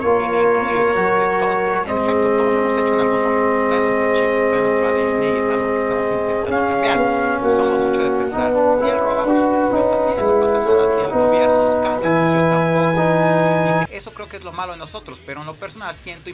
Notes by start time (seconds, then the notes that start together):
0.00 A#3 F4 A#4 C#5
0.95 F#3 F#4
1.85 G#3 C4 G#4 D#5
6.47 C#4 F5
6.94 B3
7.40 A#3 F#4 F#5
8.31 B3 D#4 B4
8.54 D4
8.80 C#4 E4
9.24 D4 F#4
9.71 C#4 D#4
10.16 G#3 E4
10.64 A3 C#5
11.09 B3 D#4 B4
12.01 E3 E4 G#5
12.96 D#4